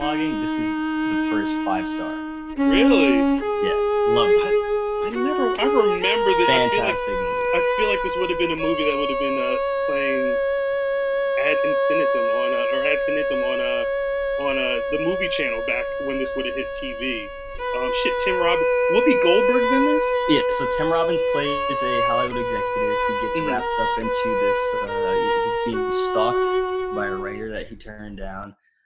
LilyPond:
\new Staff \with { instrumentName = "violin" } { \time 4/4 \tempo 4 = 70 dis'2. cis'4 | gis'2 fis'8 gis'8 ais'4 | b'2 cis''2~ | cis''1~ |
cis''1~ | cis''8 b'2.~ b'8~ | b'4 cis''4 b'4. ais'8 | b'4 ais'4 fis'2 | }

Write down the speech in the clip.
logging. This is the first five star. Really? Yeah, loved it. I never. I remember that. I feel like Fantastic movie. I feel like this would have been a movie that would have been uh, playing ad infinitum on uh, or ad infinitum on uh on uh the movie channel back when this would have hit TV. Um, shit, Tim Robbins, Whoopi Goldberg's in this. Yeah, so Tim Robbins plays a Hollywood executive who gets Mhm. wrapped up into this. Uh, he's being stalked by a writer that he turned down.